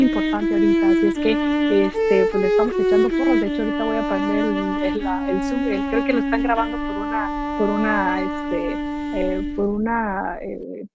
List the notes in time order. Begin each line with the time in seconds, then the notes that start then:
0.00 D#4
0.40 E4
1.15 D4
1.94 A4
2.31 G#4
2.71 F#4
3.10 E4
3.45 D4
5.00 C#4
6.56 D4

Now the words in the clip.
importante ahorita, así es que, este, pues le estamos echando porros. De hecho, ahorita voy a prender el, el, el el, creo que lo están grabando por una, por una, este, eh, por una eh,